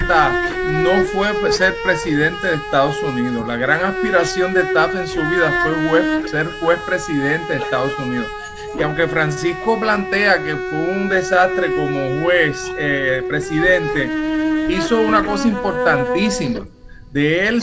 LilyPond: \new Staff \with { instrumentName = "cello" } { \time 4/4 \tempo 4 = 116 f'4 fis'4 gis'4 ais'4 | gis'2. fis'4~ | fis'2 f'4 dis'4 | gis'1~ |
gis'4 fis'2.~ | fis'1~ | fis'2 g'8 gis'8 dis'4~ | dis'8 e'16 dis'8. cis'8 b2 | }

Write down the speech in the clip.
Taft no fue ser presidente de Estados Unidos. La gran aspiración de Taft en su vida fue ser juez presidente de Estados Unidos. Y aunque Francisco plantea que fue un desastre como juez eh, presidente, hizo una cosa importantísima. De él